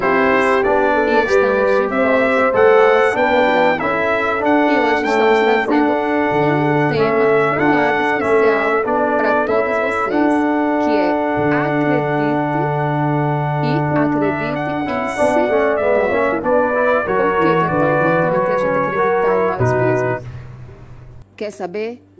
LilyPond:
<<
  \new Staff \with { instrumentName = "trumpet" } { \time 4/4 \tempo 4 = 95 c''4 d''2 e''4 | fis''4 g''4 e''4 fis''4 | g''4 fis''2 e''4 | fis''4 e''4 d''4 e''4 |
fis''1~ | fis''2~ fis''8 e''8 fis''4~ | fis''4 e''4 d''4 cis''4 | d''4 cis''2 b'4 | }
  \new Staff \with { instrumentName = "horn" } { \time 4/4 g'4. a'8 b'4 c''4~ | c''4 b'4 a'2~ | a'1~ | a'1~ |
a'1~ | a'1 | d''4. cis''8 b'4 ais'4 | b'2 ais'4 fis'4 | }
  \new Staff \with { instrumentName = "trombone" } { \time 4/4 e'4 d'4 g'2 | a'4 d'4 e'4 d'4 | a4 d'2 cis'4 | d'4 cis'4 d'4 e'4 |
d'1~ | d'2.~ d'8 e'8 | d'8 cis'8 b8 cis'8 d'8 e'8 fis'4~ | fis'4. cis'8 fis'8 e'8 dis'4 | }
  \new Staff \with { instrumentName = "tuba" } { \time 4/4 c'4 b4 g4 c'4 | a4 b4 cis'4 d'4 | cis'4 d'4 d4 a4 | d'4 a4 b4 cis'4 |
d'2 d2~ | d2 d'4. cis'8 | b8 a8 gis8 ais8 b4 fis8 e8 | d8 e8 fis2 b,4 | }
>>